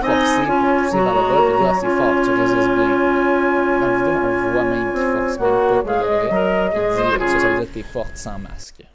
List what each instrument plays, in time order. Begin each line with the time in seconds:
0.00 bassoon C4, clarinet D#4, oboe D#5, flute G#5
0.45 bassoon C#4, clarinet F4, oboe C#5
0.91 bassoon F#3, clarinet F#4, flute A#5
1.14 bassoon G#3
1.36 bassoon A#3
1.59 bassoon F#3
1.80 bassoon C#4, clarinet F4, flute G#5
4.92 bassoon C4
5.37 bassoon A#3, clarinet F#4, flute F#5
5.83 bassoon G#3, clarinet G#4, flute F5
6.03 flute D#5
6.29 bassoon F#3, clarinet A#4
6.71 bassoon G#3, clarinet G#4
6.96 oboe C5
7.09 clarinet F#4
7.18 bassoon C#3, clarinet F4, oboe G#4, flute C#5